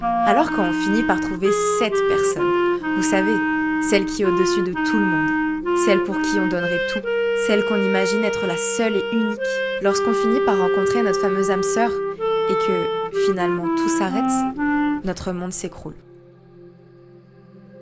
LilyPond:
\new Staff \with { instrumentName = "clarinet" } { \time 4/4 \tempo 4 = 128 ais4 dis'2 gis'4 | g'4 f'4 dis'2~ | dis'4 f'4 dis'2 | f'4 dis'4 c''4 ais'4~ |
ais'1 | c''4 g'2.~ | g'2 a'2 | g'8 f'8 e'4 c'4 d'4 | }